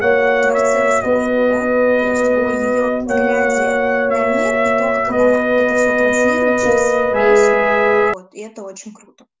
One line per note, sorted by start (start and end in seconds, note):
0.00 1.02 A#3
0.00 7.12 F#4
0.00 1.02 C#5
0.00 0.51 F#5
0.53 1.01 E5
1.01 3.06 B3
1.01 3.06 B4
1.01 3.05 D#5
3.06 5.07 A#3
3.06 5.08 C#5
3.06 4.10 F#5
4.10 5.11 E5
5.07 6.60 B3
5.07 8.13 B4
5.07 7.14 D#5
6.64 7.11 A#3
7.11 8.13 G#3
7.11 8.14 G#4
7.11 8.14 E5